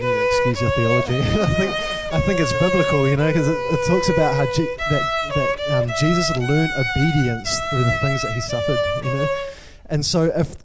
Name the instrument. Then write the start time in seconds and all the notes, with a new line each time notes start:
violin
0.00 B4
0.55 C#5
1.08 D#5
2.10 C#5
3.18 B4
4.78 E5
5.30 C#5
5.58 D5
5.88 E5
6.39 F#5
7.44 E5
8.49 D5
9.02 C#5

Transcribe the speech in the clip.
need to excuse your theology. I think I think it's biblical, you know, because it, it, talks about how G, that that um, Jesus learned obedience through the things that he suffered, you know, and so if